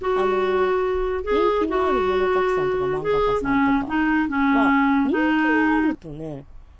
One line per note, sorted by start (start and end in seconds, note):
0.01 1.24 F#4
1.24 1.65 G#4
1.68 3.01 F#4
3.01 3.41 G#4
3.41 3.83 C#4
3.87 4.28 D#4
4.28 5.10 C#4
5.10 5.93 D#4